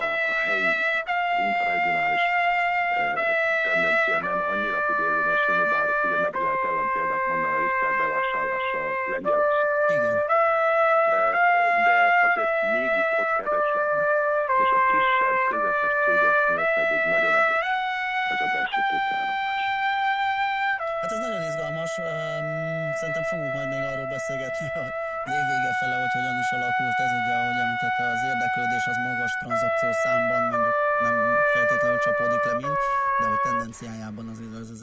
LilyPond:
\new Staff \with { instrumentName = "trumpet" } { \time 4/4 \tempo 4 = 57 e''4 f''2 e''4 | d''2 c''2~ | c''8. d''4 e''4 f''4 e''16~ | e''8. d''4 c''4 d''4 e''16~ |
e''8. fis''4 g''2 e''16~ | e''1 | fis''1 | e''4 d''2 cis''4 | }